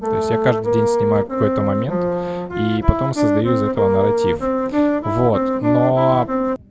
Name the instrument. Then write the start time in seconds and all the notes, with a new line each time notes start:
bassoon
0.00 A3
0.63 A#3
1.28 C4
1.87 F3
2.49 F4
2.81 E4
3.15 D4
3.43 C4
3.76 A#3
4.39 C4
4.70 D4
5.02 E4
5.32 C4
5.61 D4
5.95 E4
6.27 C4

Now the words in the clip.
То есть я каждый день снимаю какой-то момент, и потом создаю из этого нарратив. Вот. Но